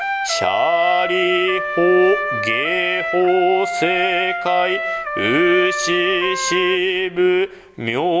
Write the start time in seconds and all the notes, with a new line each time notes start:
0.00 G5
0.28 E5
1.47 D5
2.64 E5
3.27 F5
4.46 E5
5.04 D5
6.21 C5